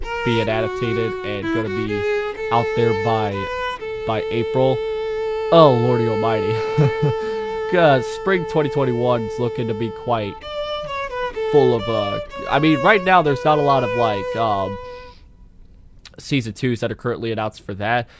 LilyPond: \new Staff \with { instrumentName = "violin" } { \time 4/4 \tempo 4 = 127 ais'4 fis'2 e'8 fis'8 | gis'4 a'2 b'4 | a'1~ | a'1~ |
a'1~ | a'2 d''4 cis''8 b'8 | a'4 d''4 cis''2 | b'1 | }